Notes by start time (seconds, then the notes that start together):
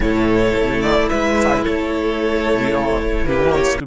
0.00 A2 E4 A4 C#5
0.55 A3
0.81 D5
1.09 G#3 B4 E5
1.62 A3 A4 C#5
3.25 A#3 G4 B4
3.52 C#5